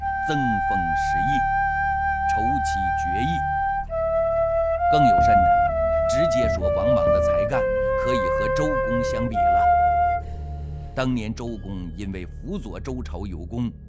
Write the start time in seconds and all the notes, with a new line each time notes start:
0.00 G5
3.89 E5
4.77 F5
5.68 E5
6.60 D5
7.51 C5
9.31 F5